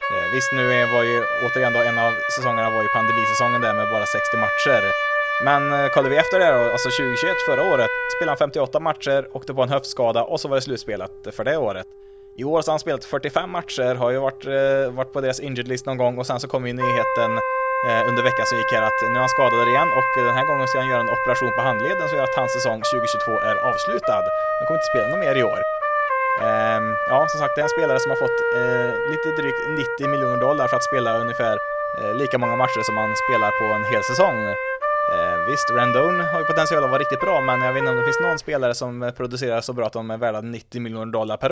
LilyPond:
\new Staff \with { instrumentName = "trumpet" } { \time 4/4 \tempo 4 = 50 cis''4 d''4 cis''4 d''4~ | d''4 b'2 g'4~ | g'1~ | g'2 c''2~ |
c''2. d''4 | dis''4. d''16 c''16 d''4 ais'4~ | ais'4 d''2 c''4~ | c''4 d''2 c''8 ais'8 | }